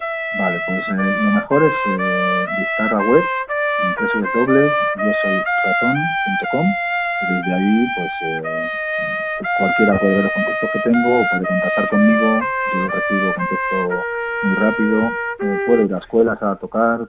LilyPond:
\new Staff \with { instrumentName = "trumpet" } { \time 4/4 \tempo 4 = 121 e''2 d''4 c''4 | d''4 e''4 c''4 d''4 | ais'8 c''8 d''4 dis''4 f''4 | g''4 f''2 g''4~ |
g''4 dis''2 f''4 | dis''2 f''4 dis''4 | d''4 c''4 d''4 c''4 | ais'2. g'4 | }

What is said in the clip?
Vale, pues eh, lo mejor es eh, visitar la web www.yosoyratón.com y desde ahí pues eh, cualquiera puede ver los conciertos que tengo o puede contactar conmigo, yo los recibo, contesto muy rápido, puedo ir a escuelas a tocar,